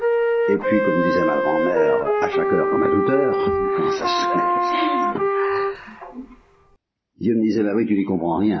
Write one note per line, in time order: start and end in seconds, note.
0.00 0.57 A#4
0.62 1.74 C5
1.74 2.03 A#4
2.04 2.31 G#4
2.31 4.01 G4
4.01 5.16 F4
5.17 5.74 G4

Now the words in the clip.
et puis, comme disait ma grand-mère, à chaque heure comme à toute heure, comment ça se Dieu me disait, bah oui, tu n'y comprends rien.